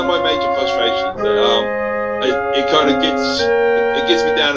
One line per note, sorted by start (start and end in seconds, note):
0.00 1.14 C#4
0.00 0.57 F4
0.00 1.13 C#5
0.00 1.11 F5
0.59 1.14 F#4
1.14 2.23 G#3
1.14 3.36 G#4
1.14 2.25 C5
1.14 2.28 D#5
2.23 2.79 C#4
2.23 4.47 C#5
2.23 3.38 F5
2.82 3.37 C4
3.36 4.47 A#3
3.36 4.47 A#4
3.36 4.47 G5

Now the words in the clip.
of my major frustrations. Um, it, it kind of gets it, it, gets me down